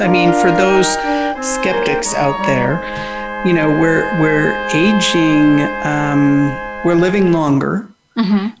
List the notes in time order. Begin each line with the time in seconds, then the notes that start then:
0.00 D4 F4 A#4 F5
0.66 D#4 G5
1.02 D4
1.34 C4 C5 G#5
1.71 A#3
1.85 G5
2.03 G#3 C#5 A#5
2.37 G3
2.68 G#3 C5 G#5